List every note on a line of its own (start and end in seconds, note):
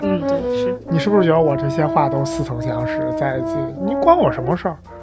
0.00 0.19 D4
0.19 0.38 C#4
0.38 0.80 B3
0.85 1.06 C#4
1.06 1.26 D#4
1.26 2.50 E4
2.50 3.31 D#4
3.31 3.72 E4
3.74 4.13 C#4
4.13 4.34 D#4
4.36 4.42 E4
4.42 4.53 F#4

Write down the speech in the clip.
嗯，对，是你是不是觉得我这些话都似曾相识？在一起，你关我什么事儿？